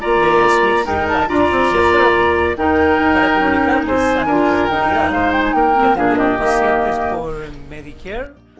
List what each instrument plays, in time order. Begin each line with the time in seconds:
0.00 bassoon A#3, clarinet F4, oboe D5, flute A#5
0.83 clarinet D#4, bassoon D#4, oboe A#4, flute G5
1.07 flute A5
1.27 bassoon D4, clarinet F4, oboe D5, flute A#5
1.51 bassoon C4
1.71 bassoon A#3
2.56 bassoon D#3, clarinet D#4, oboe A#4, flute G5
2.98 bassoon D#4
3.40 bassoon C#4
3.84 bassoon C4, oboe C5, flute G#5
4.25 bassoon D4, clarinet F4, oboe A#4
4.67 bassoon D#4, clarinet D#4, flute G5
5.10 bassoon G#3, oboe C5, flute F5
5.31 flute G5
5.43 flute G#5
5.53 bassoon A#3, oboe A#4, flute G5
5.74 clarinet C4
5.95 bassoon A#2, clarinet D4, oboe G#4, flute F5
6.15 oboe G4, flute D#5
6.39 bassoon D#3, clarinet A#3